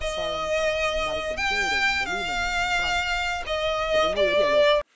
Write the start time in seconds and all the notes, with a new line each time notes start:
0.00 D#5
1.36 G5
2.05 F5
3.46 D#5
4.16 D5